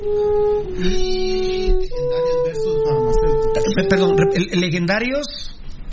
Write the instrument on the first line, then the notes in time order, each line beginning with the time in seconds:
horn
0.00 G#4
0.64 F#4
1.91 B4
2.51 A4
3.75 G4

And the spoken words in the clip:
Y legendarios versus farmacéuticos. Eh, Perdón, el- el legendarios